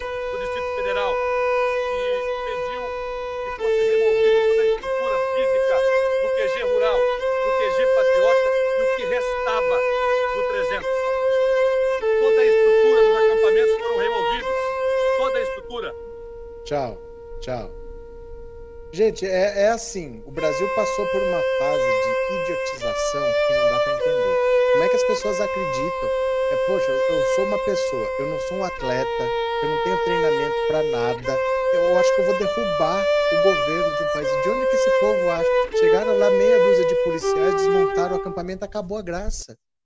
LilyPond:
\new Staff \with { instrumentName = "violin" } { \time 4/4 \tempo 4 = 50 b'2. a'4 | c''4. b'8 c''4. b'8~ | b'4 c''4 a'4. ais'8 | c''4 ais'2.~ |
ais'4 c''2 d''4 | b'4 c''2. | ais'2 c''4 d''4~ | d''8 c''4 b'16 a'16 b'4 g'4 | }